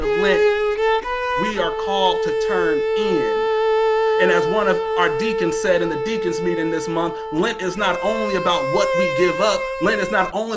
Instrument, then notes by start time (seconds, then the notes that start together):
violin
0.02 G#4
0.76 A4
1.03 B4
1.54 A4
7.77 C5